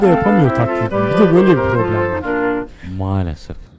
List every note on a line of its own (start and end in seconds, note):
0.00 0.22 A3
0.00 0.23 C4
0.00 0.43 A4
0.00 0.44 F5
0.22 0.44 B3
0.22 0.46 D4
0.43 0.90 C4
0.43 0.66 E4
0.43 0.65 G4
0.43 0.88 E5
0.66 0.87 F4
0.66 0.88 A4
0.90 1.11 G3
0.90 1.78 G4
0.90 1.34 B4
0.90 1.33 D5
1.11 1.33 F3
1.33 1.54 D#3
1.33 1.55 C5
1.33 2.23 C5
1.55 1.76 C3
1.55 1.77 A#4
1.77 2.21 F3
1.77 2.09 F4
1.77 2.21 A4
2.09 2.20 D#4
2.21 2.66 A#2
2.21 2.66 D4
2.21 2.64 F4
2.21 2.67 A#4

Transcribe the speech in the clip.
de yapamıyor taklidini. Bir de böyle bir problem var. Maalesef.